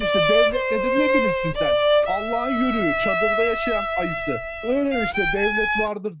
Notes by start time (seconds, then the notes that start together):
0.00 D5
0.52 C5
1.55 D5
2.05 E5
4.90 F5
5.13 G5
5.36 G#5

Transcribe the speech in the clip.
işte devlet nedir ne bilirsin sen. Allah'ın yürüğü, çadırda yaşayan ayısı. Öğren işte devlet vardır,